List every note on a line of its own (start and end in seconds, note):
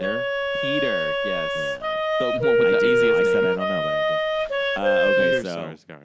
0.00 1.80 C#5
1.80 2.40 D#5
2.40 3.58 A#4
3.58 4.48 D#5
4.49 4.79 C#5
4.82 5.42 C5